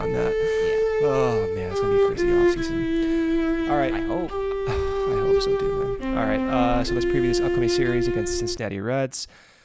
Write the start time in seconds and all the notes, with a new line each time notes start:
0.00 A4
1.70 G4
2.17 F4
2.56 E4
4.29 G4
5.99 C4
6.86 F4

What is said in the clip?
on that. Yeah, Oh, man, it's going to be a crazy offseason. All right. I hope. I hope so too, man. All right. Uh, so let's preview this upcoming series against the Cincinnati Reds.